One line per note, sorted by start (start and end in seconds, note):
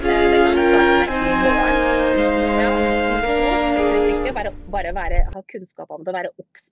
0.00 1.05 C#4
0.00 1.09 F4
0.00 0.54 G#4
0.00 0.56 F5
0.54 1.07 A#4
0.54 1.07 G5
1.05 1.59 C4
1.05 3.24 D#4
1.05 3.21 C5
1.05 2.14 G#5
1.60 2.13 A#3
2.15 3.22 G#3
2.15 4.31 F5
3.21 4.29 A#3
3.21 4.33 D4
3.21 3.74 A#4
3.77 4.30 G#4